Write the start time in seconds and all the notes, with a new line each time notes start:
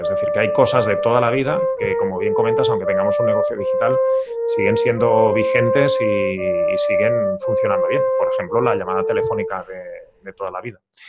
0.00 D5
1.43 C5
1.77 A#4
2.13 A4
2.83 D5
3.56 C5
4.26 A#4
4.95 C5
6.37 D5
7.40 C5
8.48 A#4
8.83 A4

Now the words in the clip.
Es decir, que hay cosas de toda la vida que, como bien comentas, aunque tengamos un negocio digital, siguen siendo vigentes y, siguen funcionando bien. Por ejemplo, la llamada telefónica de, toda la vida.